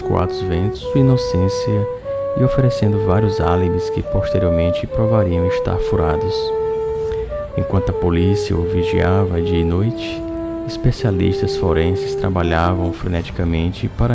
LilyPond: \new Staff \with { instrumentName = "horn" } { \time 4/4 \tempo 4 = 148 fis'2 b'2~ | b'4 cis''2 a'4~ | a'2 d''2 | c''4 b'4 a'2~ |
a'2 d''8 cis''8 b'8 a'8 | gis'4 a'2 gis'4 | e'2. g'4~ | g'2~ g'8 f'8 e'4 | }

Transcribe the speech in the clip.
quatro ventos sua inocência e oferecendo vários álibis que posteriormente provariam estar furados. Enquanto a polícia o vigiava dia e noite, especialistas forenses trabalhavam freneticamente para